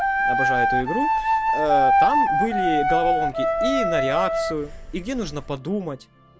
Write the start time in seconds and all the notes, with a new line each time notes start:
0.00 G5
0.85 A5
1.68 G5
2.08 A5
2.26 G5
2.49 F#5
3.33 E5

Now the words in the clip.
обожаю эту игру. Э, там были головоломки и на реакцию, и где нужно подумать,